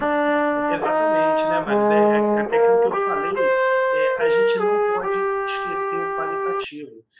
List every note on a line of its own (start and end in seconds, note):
0.00 0.81 D4
0.84 1.66 D#4
1.66 2.49 G#3
2.49 2.91 A#3
2.92 3.34 G4
3.35 4.18 C5
4.19 4.59 A#4
4.59 5.00 G#4
5.03 6.64 G4